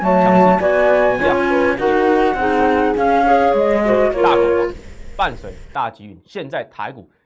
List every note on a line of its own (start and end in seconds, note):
0.00 0.59 F#3
0.00 0.60 A3
0.00 0.59 C#5
0.00 0.60 A5
0.59 1.19 B3
0.59 1.19 F#4
0.59 1.18 D5
0.59 1.77 G#5
1.19 1.77 C#4
1.19 1.78 F4
1.19 1.48 C#5
1.49 1.79 B4
1.77 2.34 D#4
1.77 2.36 F#4
1.77 2.38 A#4
1.77 2.96 F#5
2.34 2.93 C4
2.34 2.96 D#4
2.34 3.25 G#4
2.96 3.25 C#4
2.96 3.52 C#4
2.96 3.55 F5
3.25 3.84 G#4
3.25 3.84 C#5
3.52 4.10 G#3
3.52 4.12 D#5
3.84 4.14 F#4
3.84 4.15 C5
4.10 4.69 A#3
4.10 4.73 F4
4.10 4.75 A#4
4.10 4.70 C#5